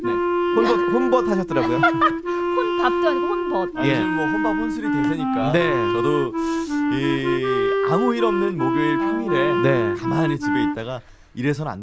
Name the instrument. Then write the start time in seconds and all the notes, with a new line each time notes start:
clarinet
0.00 F4
1.46 E4
2.23 F4
3.72 D#4
4.80 D4
5.15 C4
5.56 F4
6.29 E4
6.66 D4
6.99 E4
7.21 F4
7.40 G4
8.15 F4
8.55 E4
9.24 F4
9.99 E4
10.38 D4